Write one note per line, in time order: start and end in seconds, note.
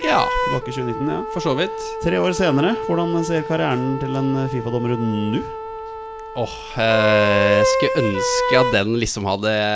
0.00 0.61 B4
0.61 6.86 A4
6.89 8.13 C5
8.13 8.74 B4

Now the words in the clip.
Ja, Tilbake i 2019, ja. for så vidt. Tre år senere, hvordan ser karrieren til en eh, Fifa-dommer ut nå? Åh, eh, skulle ønske at den liksom hadde